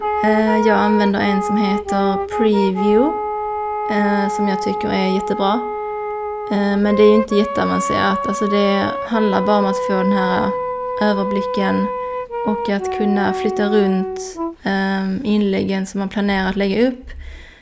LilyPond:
\new Staff \with { instrumentName = "saxophone" } { \time 4/4 \tempo 4 = 132 gis'4 ais'4. gis'4. | g'4 gis'8 ais'8 gis'2~ | gis'1~ | gis'2. c''4 |
cis''1 | b'1~ | b'2. ais'4 | fis'2.~ fis'8 e'8 | }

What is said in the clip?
Eh, jag använder en som heter Preview eh, som jag tycker är jättebra. Eh, men det är ju inte jätteavancerat. Alltså det handlar bara om att få den här överblicken och att kunna flytta runt inläggen som man planerar att lägga upp